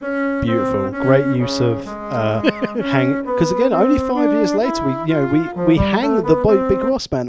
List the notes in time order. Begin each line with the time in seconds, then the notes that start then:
0.01 C#4
0.46 C4
0.91 C#4
1.38 C#3
1.85 G#3
2.77 C#4
3.24 B3
3.70 C4
4.14 D4
4.63 E4
5.08 F4
5.55 F3
5.75 G3
6.01 A3
6.23 B3
6.46 C4